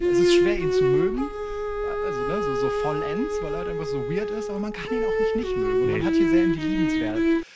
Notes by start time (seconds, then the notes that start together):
0.01 F4
0.58 F#4
1.16 G#4
4.86 A4
5.43 F#4
6.00 E4
6.57 D#4
7.14 E4